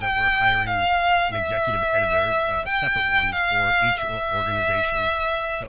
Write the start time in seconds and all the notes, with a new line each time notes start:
0.00 G5
0.67 F5
1.32 E5
2.65 G5
3.32 F5
3.97 E5